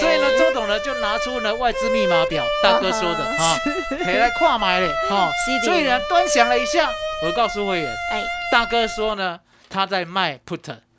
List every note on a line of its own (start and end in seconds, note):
0.00 0.54 C5
0.54 1.68 D5
1.72 2.29 C5
2.30 2.83 D5
2.83 3.97 E5
3.98 4.55 F5
4.58 5.15 E5
5.15 5.71 F5
5.71 6.84 D5
6.84 7.41 D#5
7.43 9.14 F5